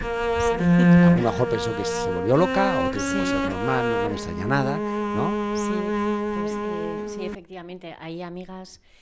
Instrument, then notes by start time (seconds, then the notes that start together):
cello
0.00 A#3
0.59 F3
1.19 A#3
2.35 C4
2.95 C#4
3.51 A#3
4.10 G#3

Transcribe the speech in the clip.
Sí. Alguno mejor pensó que se volvió loca, otro dijo, pues es normal, no, me extraña nada, ¿no? Sí, pues eh, sí, efectivamente, hay amigas